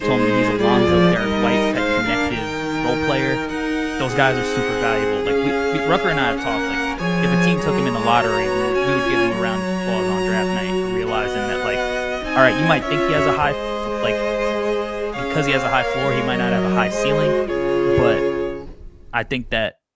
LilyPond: <<
  \new Staff \with { instrumentName = "violin" } { \time 4/4 \tempo 4 = 103 c''4 d''4 dis''4 f''4 | g''2 fis''2~ | fis''4 f''2 fis''4 | gis''4 ais''2 gis''4 |
ais''2. fis''4~ | fis''4 gis''4 e''4 dis''4~ | dis''2 f''2 | dis''2 cis''2 | }
  \new Staff \with { instrumentName = "violin" } { \time 4/4 gis'2 ais'4 c''8 ais'8~ | ais'2. gis'4~ | gis'2. ais'4 | cis''1~ |
cis''2. dis''4~ | dis''2 cis''4 c''4~ | c''2 cis''2~ | cis''4 c''4 gis'2 | }
  \new Staff \with { instrumentName = "viola" } { \time 4/4 dis'4 f'4 dis'4. d'8 | dis'1~ | dis'4 cis'2. | gis'2 fis'4. f'8 |
fis'1~ | fis'4 dis'4 f'8 fis'8 gis'4~ | gis'2. ais'4~ | ais'4 gis'8 fis'8 f'2 | }
  \new Staff \with { instrumentName = "cello" } { \time 4/4 gis4 g8 f8 g4 gis8 ais8 | dis2 dis'4 c'4~ | c'4 cis'2 ais4 | f4 fis8 gis8 ais8 b8 cis'4 |
fis2. b4~ | b4 c'4 cis'4 gis4~ | gis2 cis'8 c'8 ais8 gis8 | fis4 gis4 cis2 | }
>>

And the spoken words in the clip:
told me he's a Lonzo, Derrick White type connective role player, those guys are super valuable. Like we, Rucker and I have talked. Like if a team took him in the lottery, we we would give him a round of applause on draft night for realizing that like, all right, you might think he has a high like because he has a high floor, he might not have a high ceiling, but I think that